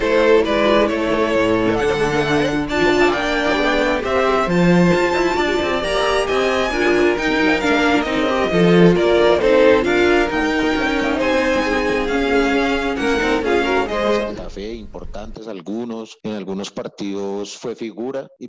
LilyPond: <<
  \new Staff \with { instrumentName = "violin" } { \time 4/4 \tempo 4 = 134 c''4 d''4 cis''2 | fis''2 a''4 g''4~ | g''4 e''4 a''2~ | a''4 ais''4 gis''2 |
g''4 f''4 dis''2 | d''4 c''4 f''4 g''4~ | g''4 gis''2 f''4~ | f''4 fis''4 f''4 dis''4 | }
  \new Staff \with { instrumentName = "violin" } { \time 4/4 a'4 b'4 a'2~ | a'2 d''2~ | d''4 c''2. | d''2 dis''4 ais'4~ |
ais'2. a'4 | ais'4 a'4 ais'2~ | ais'4 c''4 gis'2~ | gis'4 ais'4 gis'8 ais'8 c''4 | }
  \new Staff \with { instrumentName = "viola" } { \time 4/4 e'1 | d'2 f'4 d'4~ | d'4 g'4 f'2~ | f'4 g'2 f'4 |
dis'4 d'4 dis'8 g'8 f'4~ | f'4 dis'4 f'4 dis'4~ | dis'2. cis'4~ | cis'4. dis'8 f'8 fis'8 gis'4 | }
  \new Staff \with { instrumentName = "cello" } { \time 4/4 a4 gis4 a4 a,4 | d2 d'4 ais4 | b4 c'4 f4 f'8 e'8 | d'8 c'8 ais4 c'4 d'4 |
dis'4 ais4 c'4 f4 | ais4 c'4 d'4 dis'4 | cis'4 c'2 cis'4~ | cis'4 ais8 c'8 cis'4 gis4 | }
>>